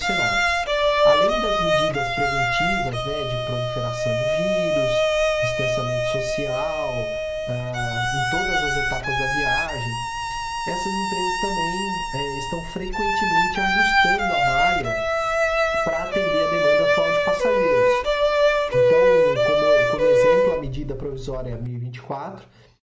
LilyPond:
\new Staff \with { instrumentName = "violin" } { \time 4/4 \tempo 4 = 93 f''4 d''4 dis''4 f''4~ | f''8 dis''2.~ dis''8~ | dis''1 | fis''2 gis''4 ais''4~ |
ais''1 | a''4 g''4 f''4 e''4~ | e''4 d''2 b'4 | d''4 b'4 d''4 b'4 | }